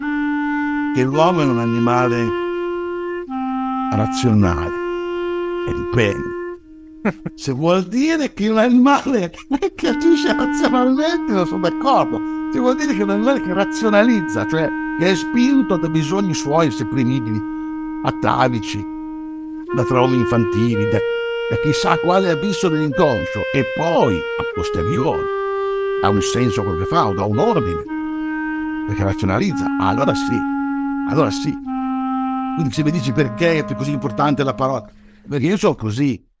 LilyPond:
\new Staff \with { instrumentName = "clarinet" } { \time 4/4 \tempo 4 = 55 d'4 f'2 c'4 | f'2 dis'2~ | dis'4 d'4 dis'2~ | dis'1~ |
dis'2 f'4 ais'4~ | ais'4 c''4 ais'8 gis'8 g'4~ | g'4 gis'8 dis'4. cis'4~ | cis'4 c'4 gis2 | }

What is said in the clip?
che l'uomo è un animale razionale e dipende. Se vuol dire che un animale che agisce razionalmente, non sono d'accordo. Se vuol dire che un animale che razionalizza, cioè che è spinto da bisogni suoi supprimibili, atavici, da traumi infantili, da, da chissà quale abisso dell'inconscio, e poi, a posteriori, dà un senso quello che fa o dà un ordine, perché razionalizza, allora sì, allora sì. Quindi se mi dici perché è così importante la parola, perché io sono così,